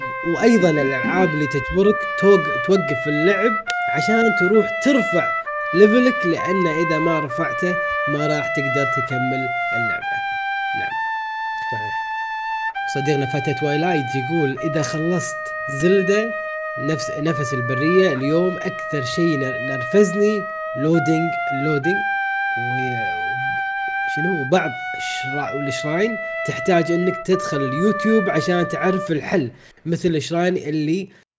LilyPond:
\new Staff \with { instrumentName = "trumpet" } { \time 4/4 \tempo 4 = 66 c''2 d''4 e''4 | f''4 e''4 d''4 c''4 | d''4 e''4 f''4 g''4 | a''2 g''2 |
dis''2. d''4 | dis''2. f''4 | g''2. fis''4 | e''2 d''2 | }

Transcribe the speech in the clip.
وأيضا الألعاب اللي تجبرك توق... توقف اللعب عشان تروح ترفع level ك لأن إذا ما رفعته ما راح تقدر تكمل اللعبة. نعم. صحيح صديقنا فتى Twilight يقول إذا خلصت Zelda نفس نفس البرية اليوم أكثر شيء نرفزني loading ال loading و شنو بعض الشرا... ال shrine تحتاج إنك تدخل اليوتيوب عشان تعرف الحل مثل ال shrine اللي